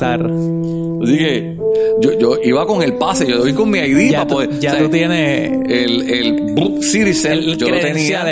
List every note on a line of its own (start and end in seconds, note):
0.01 1.57 E3
1.58 2.72 A3
2.72 3.11 B3
3.11 3.89 C4
3.93 4.68 D4
4.68 5.46 D#4
5.47 6.21 C4
6.21 6.99 D4
7.02 7.79 D#4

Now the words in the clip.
Zar. Así que yo, yo iba con el pase, yo doy con mi ID Ya, para tú, poder. ya o sea, tú tienes. el, el Citizen, El yo lo tenía.